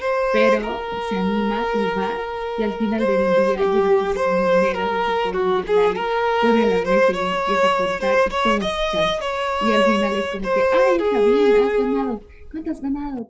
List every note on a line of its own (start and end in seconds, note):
0.00 0.59 C5
0.62 2.98 A#4
2.98 3.57 C5
3.57 4.16 G4
4.16 4.74 C5
4.74 5.33 A#4
5.33 5.62 F#4
5.67 5.95 G#4
5.95 6.84 A#4
6.84 7.13 C5
7.13 8.00 C#5
8.00 8.30 C5
8.30 8.59 C#5
8.61 9.21 D#5
9.21 10.39 C#5
10.43 10.98 C5
10.98 12.17 G#4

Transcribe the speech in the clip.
pero se anima y va y al final del día llega con sus monedas así como millonaria, pone a la mesa y empieza a contar y todos chancho. Y al final es como que, ay hija, bien, has ganado, ¿cuánto has ganado?